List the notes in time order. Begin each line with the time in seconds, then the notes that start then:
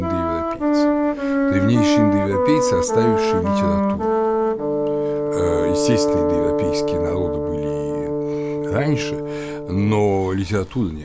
0.00 E4
0.59 D4
1.16 C#4
1.72 D4
2.29 B3
2.86 A3
3.42 G3
3.98 A3
4.57 D3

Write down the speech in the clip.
индоевропейцы древнейшие индоевропейцы, оставившие литературу. Э, естественно, индоевропейские народы были и раньше, но литературы не